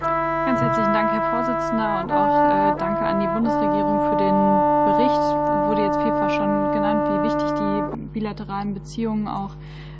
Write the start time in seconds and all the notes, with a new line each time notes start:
0.01 E4
2.09 D4
2.76 E4
3.43 D4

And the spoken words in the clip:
Ganz herzlichen Dank, Herr Vorsitzender, und auch äh, danke an die Bundesregierung für den Bericht. Wurde jetzt vielfach schon genannt, wie wichtig die bilateralen Beziehungen auch ähm,